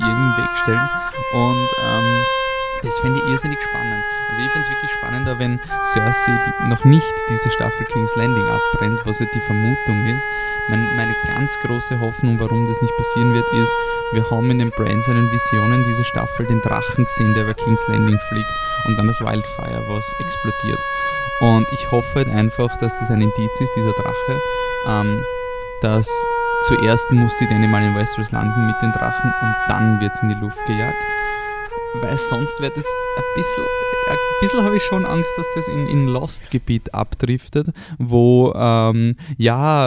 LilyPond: \new Staff \with { instrumentName = "oboe" } { \time 4/4 \tempo 4 = 53 f'4 c''4. ais'8 gis'4~ | gis'4 g'4 a'4 ais'4 | gis'2. ais'4~ | ais'4 cis''4. b'8 cis''8 ais'8 |
dis''4 cis''2. | fis'8 b'2~ b'8 ais'4 | gis'4 fis'2 gis'4 | ais'4 b'2. | }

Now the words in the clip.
ihr in den Weg stellen. Und ähm, das fände ich irrsinnig spannend. Also ich fände es wirklich spannender, wenn Cersei noch nicht diese Staffel King's Landing abbrennt, was ja die Vermutung ist. Mein, meine ganz große Hoffnung, warum das nicht passieren wird, ist, wir haben in den Brain seinen Visionen diese Staffel den Drachen gesehen, der über King's Landing fliegt und dann das Wildfire, was explodiert. Und ich hoffe halt einfach, dass das ein Indiz ist, dieser Drache, ähm, dass zuerst muss die Danny mal in Westeros landen mit den Drachen und dann wird es in die Luft gejagt weil sonst wäre das ein bisschen, ein bisschen habe ich schon Angst, dass das in, in Lost-Gebiet abdriftet, wo, ähm, ja,